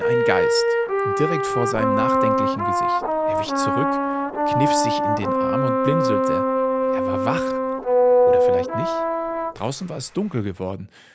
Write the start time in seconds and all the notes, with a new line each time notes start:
0.00 A#4
0.88 G4
1.77 C4
2.58 F4
3.06 D#4
3.46 C#4
4.34 D4
5.23 C4
7.82 B3
8.68 E4